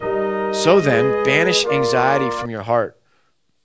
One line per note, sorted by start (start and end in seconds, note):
0.00 0.82 G3
0.00 0.83 D#4
0.00 0.82 A#4
0.00 1.62 D#5
0.82 1.62 G#3
0.82 1.65 G#4
0.82 1.66 B4
1.62 2.44 A#3
1.62 2.46 F4
1.62 2.46 A#4
1.62 2.46 D5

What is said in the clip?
So then, banish anxiety from your heart